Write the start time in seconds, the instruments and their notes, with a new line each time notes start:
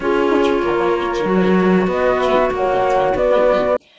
0.00 cello C#4, clarinet F4, horn G#4, flute C#5
0.62 cello A#3, horn A#4
1.24 cello F#3, clarinet F#4
1.87 cello B3, horn B4, flute D#5
2.19 flute E5
2.50 cello A#3, horn C#5, flute F#5
3.14 cello B3, horn B4, flute D5